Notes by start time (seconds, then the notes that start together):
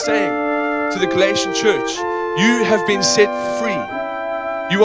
0.00 D4 A4 D5 F5
0.97 E4 G4 C5 G5
1.45 A#4
1.94 F4 A4 A5
2.90 B3 D5 G5
3.88 C#4 E4 E5